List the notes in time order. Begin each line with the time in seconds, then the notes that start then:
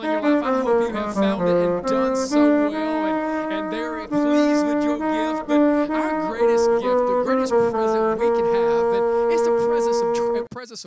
0.02 D#4
0.21 D4
0.43 C4
0.65 A#3
0.93 G#3
1.14 G3
1.37 F3
1.82 C4
2.30 D4
2.71 D#4
4.10 D4
4.98 D#4
5.47 D4
5.88 D#4
6.38 A#3
6.81 B3
7.25 C4
7.49 A#3
7.71 A3
8.18 A#3